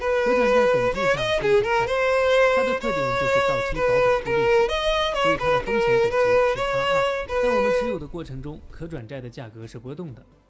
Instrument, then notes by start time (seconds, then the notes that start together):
violin
0.00 B4
0.94 C#5
1.17 D#5
1.42 G#4
1.63 A#4
1.86 C5
2.80 C#5
3.75 B4
4.25 A#4
4.68 D#5
5.13 C#5
5.39 B4
5.66 A#4
6.10 B4
6.56 C#5
7.28 B4